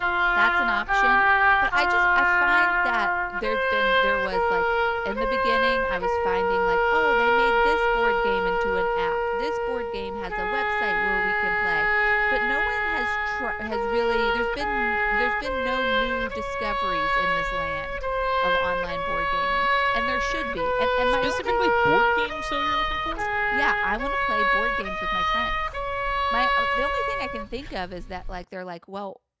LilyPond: \new Staff \with { instrumentName = "oboe" } { \time 4/4 \tempo 4 = 70 f'4 g'4 f'2 | c''4 ais'4 c''4 ais'4~ | ais'1 | gis'1 |
ais'4 gis'4 c''4 cis''4~ | cis''4 c''4 cis''2 | b'4 ais'4 dis''4 gis'4 | cis''4 dis''4 cis''2 | }